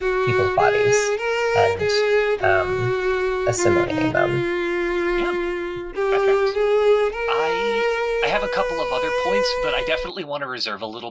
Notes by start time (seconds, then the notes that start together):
0.01 F#4
0.58 G#4
1.17 A#4
1.78 G#4
2.40 F#4
3.57 F4
3.87 D#4
4.14 F4
5.95 G4
6.54 G#4
7.12 A#4
8.31 B4